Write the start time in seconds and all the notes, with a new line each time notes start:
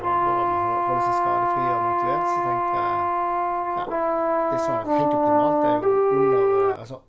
0.00 F4
3.89 E4
4.85 D4
5.82 G4